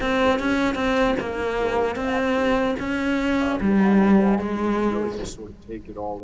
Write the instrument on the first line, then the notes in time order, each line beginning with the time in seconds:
cello
0.00 C4
0.39 C#4
0.75 C4
1.19 A#3
1.95 C4
2.79 C#4
3.60 G3
4.38 G#3